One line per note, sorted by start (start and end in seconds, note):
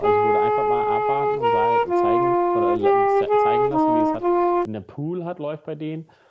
0.01 1.39 G#4
1.39 1.85 A#4
1.85 2.78 F4
2.78 3.25 G4
3.25 3.70 G#4
3.70 4.16 D#4
4.19 4.65 F4